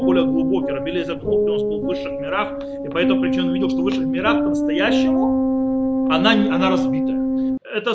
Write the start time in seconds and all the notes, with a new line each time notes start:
0.00 C4
0.60 C#4
1.25 G#3
1.82 C#4
3.01 C4
4.25 D4
4.86 C4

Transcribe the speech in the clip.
более глубокий. Рабилей Забенгупки у нас был в высших мирах, и по этой причине он видел, что в высших мирах по-настоящему она, она разбитая. Это